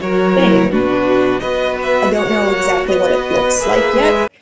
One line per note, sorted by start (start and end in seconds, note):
0.00 0.68 F#3
0.00 0.36 F#4
0.00 0.71 A#4
0.00 0.71 C#5
0.36 0.70 E4
0.68 1.40 B2
0.68 1.41 D4
0.68 1.41 F#4
0.68 1.39 B4
1.39 2.14 B3
1.39 3.56 F#4
1.39 2.12 B4
1.39 1.75 D#5
1.82 2.14 E5
2.14 2.85 A#3
2.14 2.87 C#5
2.14 2.85 F#5
2.87 3.58 B3
2.87 4.28 B4
2.87 3.59 D#5
3.58 3.93 A#3
3.58 4.28 G#4
3.58 4.28 E5
3.93 4.28 G#3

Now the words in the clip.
thing. I don't know exactly what it looks like yet,